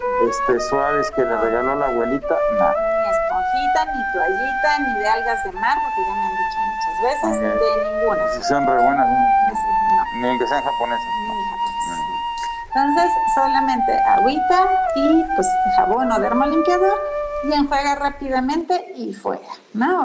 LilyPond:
\new Staff \with { instrumentName = "flute" } { \time 4/4 \tempo 4 = 109 b'8 cis''8 dis''4 e''2 | d''4 e''4 fis''4 g''4~ | g''2 a''2~ | a''4~ a''16 d''4 dis''4 f''8.~ |
f''16 g''4 a''4 ais''4.~ ais''16~ | ais''2. a''4~ | a''4 g''4 fis''4 e''8 fis''16 g''16 | fis''4 e''8 d''2~ d''8 | }